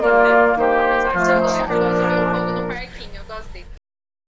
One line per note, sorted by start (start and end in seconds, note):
0.00 0.55 A#3
0.00 1.10 A#3
0.00 0.58 F4
0.00 0.56 D5
0.55 1.10 D#3
0.55 1.14 G4
0.55 1.68 C5
1.13 1.67 F3
1.13 1.66 A3
1.13 1.40 F4
1.40 1.67 D#4
1.66 2.77 A#2
1.66 2.76 F3
1.66 2.77 D4
1.66 2.78 A#4